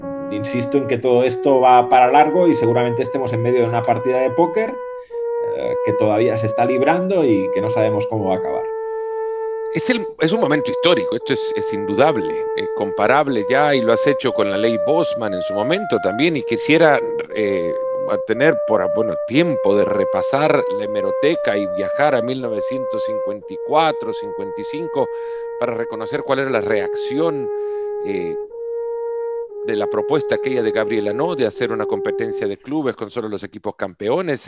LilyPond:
\new Staff \with { instrumentName = "horn" } { \time 4/4 \tempo 4 = 59 cis'4 fis'4 ais'4 b'4~ | b'4 ais'8 b'8 cis''4 b'4 | a'2 b'4 a'4~ | a'4 b'8 c''8 d''4 dis''8 f''8 |
ais'4 c''4 d''4 c''4 | b'8 c''8 d''4 c''4 ais'4~ | ais'2 gis'2 | ais'4 gis'2 g'4 | }